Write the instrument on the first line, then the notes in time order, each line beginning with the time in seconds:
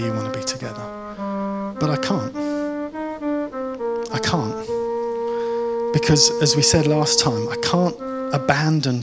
bassoon
0.00 C4
0.61 G#3
1.16 G3
1.73 C4
2.32 D4
2.92 D#4
3.20 D4
3.51 C4
3.78 A#3
4.08 A3
4.65 A#3
7.97 C4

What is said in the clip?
you want to be together. But I can't. I can't. Because, as we said last time, I can't abandon